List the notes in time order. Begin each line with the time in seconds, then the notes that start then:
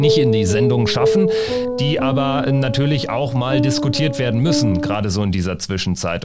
0.00 A3
0.47 G#3
0.97 A3
1.47 B3
1.97 C4
2.45 C#4
3.49 D4
3.92 C#4
4.46 D4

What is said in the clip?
nicht in die Sendung schaffen die aber natürlich auch mal diskutiert werden müssen, gerade so in dieser Zwischenzeit.